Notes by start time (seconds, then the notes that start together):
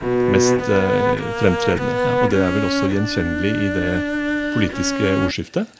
0.02 B2
0.59 B3
1.18 A#3
1.78 B3
2.31 C#4
2.93 D4
4.72 C#4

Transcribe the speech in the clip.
mest eh, fremtredende. Ja. Og det er vel også gjenkjennelig i det politiske ordskiftet?